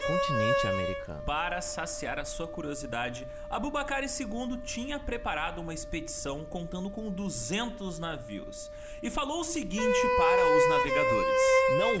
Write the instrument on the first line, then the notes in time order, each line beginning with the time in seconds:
violin
0.00 C#5
1.06 D5
9.77 B4
10.87 C5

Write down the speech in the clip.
continente americano. Para saciar a sua curiosidade, Abubakar II tinha preparado uma expedição contando com 200 navios e falou o seguinte para os navegadores: Não